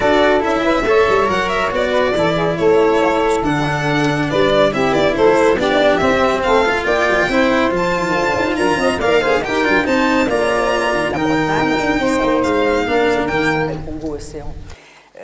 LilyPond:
<<
  \new Staff \with { instrumentName = "violin" } { \time 4/4 \tempo 4 = 140 d''4 e''2 fis''8 e''8 | d''2 cis''2 | fis''2 d''4 e''8 d''8 | c''4 d''4 e''4 f''4 |
g''2 a''2 | ais''4 f''4 g''4 a''4 | ais''2 g''2~ | g''4 f''2 g''4 | }
  \new Staff \with { instrumentName = "saxophone" } { \time 4/4 a'4. b'8 cis''2~ | cis''8 b'8 a'8 gis'8 a'2~ | a'2 b'4 g'4 | a'4 g'2 a'4 |
d''4 c''2. | ais'8 dis''8 d''8 c''8 ais'4 c''4 | d''2 ais'2 | c''2 ais'2 | }
  \new Staff \with { instrumentName = "cello" } { \time 4/4 fis'4 e'4 a'4 ais'4 | fis'4 e'2. | d'2. e'4~ | e'4 d'4 c'4. f'8~ |
f'4 e'4 f'2~ | f'4 ais'8 gis'8 g'8 f'8 dis'4 | f'2 dis'2~ | dis'2 d'4 ais4 | }
  \new Staff \with { instrumentName = "tuba" } { \time 4/4 d'4 cis'4 a8 g8 fis4 | b4 e4 a2 | d2 g4 c'8 b8 | a4 b4 c'4 a4 |
ais4 c'4 f4 f'8 dis'8 | d'8 c'8 ais4 dis'8 d'8 c'4 | ais2 dis4 dis'8 d'8 | c'8 ais8 gis4 ais4 dis4 | }
>>